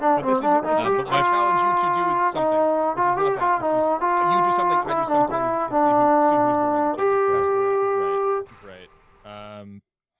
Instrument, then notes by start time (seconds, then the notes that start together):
trombone
0.00 D4
0.22 C4
0.41 D4
0.63 D#4
0.84 G4
1.10 F4
2.34 D#4
2.97 F4
3.17 G4
3.40 F4
3.61 D#4
4.00 F4
4.87 E4
5.08 D4
5.30 E4
5.70 D4
6.97 G4